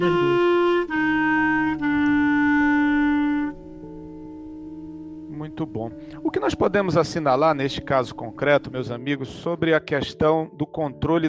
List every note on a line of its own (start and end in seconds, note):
0.00 0.86 F4
0.88 1.76 D#4
1.79 3.52 D4
3.52 8.81 D#4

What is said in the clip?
das duas. Muito bom. O que nós podemos assinalar neste caso concreto, meus amigos, sobre a questão do controle